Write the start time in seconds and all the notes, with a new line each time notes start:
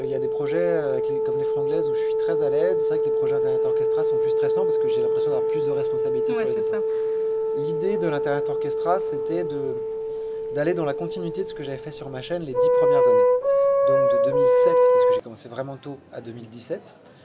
0.00 A4
12.53 B4
13.42 C#5
14.31 B4